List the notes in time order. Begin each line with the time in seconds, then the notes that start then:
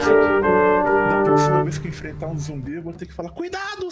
0.00 A3 D4 G4 A#4
0.24 G3
0.41 F#3 D4 A4 C5
0.81 G3 G4 A#4
1.24 D3 A4
1.46 F#4